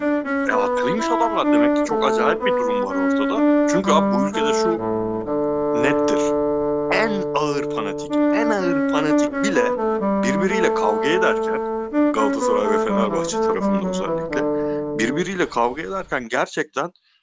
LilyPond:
\new Staff \with { instrumentName = "bassoon" } { \time 4/4 \tempo 4 = 126 d'8 cis'8 b4 e'4 d'4 | a4 b4 cis'4 d'4 | g4 a4 a,4 d4~ | d1~ |
d4 d'4 cis'4 d'8 cis'8 | b8 a8 g4 a2~ | a4 d'8 cis'8 b8 a8 g8 e8 | a8 g8 fis8 e8 d2 | }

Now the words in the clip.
E haklıymış adamlar. Demek ki çok acayip bir durum var ortada. Çünkü abi bu ülkede şu nettir. En ağır fanatik, en ağır fanatik bile birbiriyle kavga ederken Galatasaray ve Fenerbahçe tarafında özellikle birbiriyle kavga ederken gerçekten